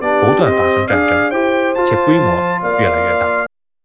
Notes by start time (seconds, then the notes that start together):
0.00 B3 D4 G4 D5
0.44 C4 D#5
0.86 D4 G#4 D5 F5
1.30 E4 G4 C5 G5
1.75 F4 A5
2.18 F3
2.62 A#3 D5 F5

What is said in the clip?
不断发生战争，且规模越来越大。